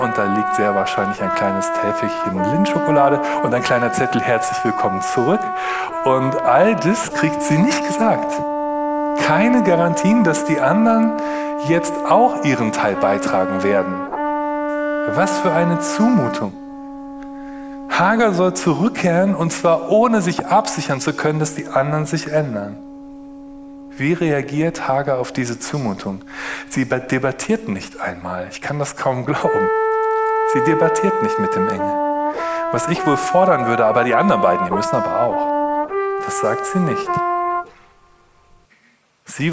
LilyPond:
\new Staff \with { instrumentName = "trombone" } { \time 4/4 \tempo 4 = 51 fis'4 e'4 d'4 fis'4~ | fis'4 e'4 d'2~ | d'2. cis'4 | d'2 cis'2~ |
cis'1~ | cis'1~ | cis'4 a'2 d'8 e'8 | fis'4 f'8 e'8 d'8 g'4 f'8 | }